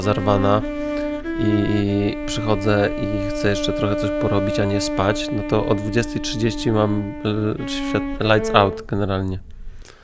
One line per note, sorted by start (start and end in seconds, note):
0.00 0.61 C4
0.61 1.23 D4
1.23 1.85 E4
1.86 7.56 D4
7.56 8.18 C#4
8.21 8.83 A3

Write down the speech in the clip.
zarwana i przychodzę i chcę jeszcze trochę coś porobić, a nie spać, no to o 20.30 mam świat, lights out generalnie.